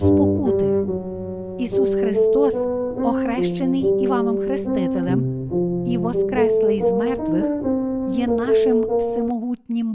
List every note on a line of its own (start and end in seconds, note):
0.00 0.42 G2
0.44 0.86 G3
0.86 1.70 F#3
1.71 2.13 G3
2.13 2.52 A3
2.52 2.95 B3
2.96 3.36 C4
3.36 3.78 F3
3.81 4.65 G3
4.65 5.07 C4
5.07 5.49 C3
5.50 6.12 F3
6.12 6.33 G3
6.34 6.77 A3
6.80 7.18 A#3
7.18 7.39 D#4
7.40 7.61 D4
7.63 8.26 C4
8.27 8.46 A#3
8.46 8.88 A3
8.88 9.30 A#3